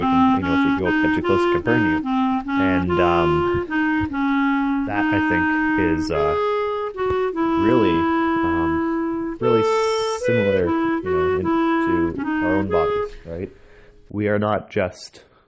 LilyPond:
\new Staff \with { instrumentName = "clarinet" } { \time 4/4 \tempo 4 = 147 c'4 cis'4 dis'4 f'4 | dis'4 c'4 cis'4 f'4~ | f'4 dis'4 cis'2 | dis'2. gis'4~ |
gis'4 fis'4 e'2~ | e'2. a'4~ | a'4 b'4 e'4 fis'4 | e'4.~ e'16 cis'16 dis'4 gis'4 | }